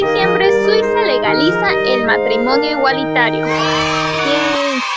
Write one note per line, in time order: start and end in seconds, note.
0.00 0.18 D#3
0.00 0.62 A#3
0.00 0.21 G4
0.00 0.42 D#5
0.19 0.39 F3
0.19 0.39 G#4
0.39 0.82 G3
0.39 1.01 A#4
0.39 0.82 D5
0.62 2.47 D#4
0.82 1.23 G#3
0.82 1.23 C5
1.06 1.23 G#4
1.23 1.44 D#3
1.23 1.43 G4
1.23 1.66 A#4
1.45 1.66 F3
1.45 1.66 G#4
1.66 2.05 G3
1.66 2.07 A#4
1.66 2.07 D#5
2.05 2.46 G#3
2.05 2.49 C5
2.05 2.89 F5
2.47 2.88 A#3
2.47 2.88 D4
2.47 4.56 A#4
2.88 4.12 D#3
2.88 4.54 D#4
2.88 4.14 G5
4.12 4.54 D#4
4.12 4.56 F#5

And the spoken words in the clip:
diciembre, Suiza legaliza el matrimonio igualitario. Yay,